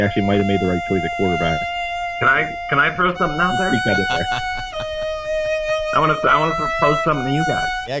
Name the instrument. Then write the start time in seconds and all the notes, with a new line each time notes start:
violin
0.00 F5
3.14 F#5
4.72 D#5
6.28 E5
7.13 F#5